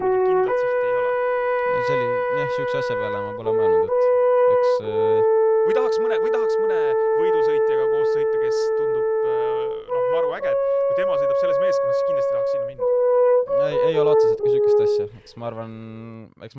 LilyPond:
\new Staff \with { instrumentName = "horn" } { \time 4/4 \tempo 4 = 127 fis'4 b'2.~ | b'2.~ b'16 a'8.~ | a'16 b'2 a'4.~ a'16~ | a'1~ |
a'1~ | a'4 b'4 cis''2~ | cis''2. b'4~ | b'8 cis''8 b'8 a'4 gis'4. | }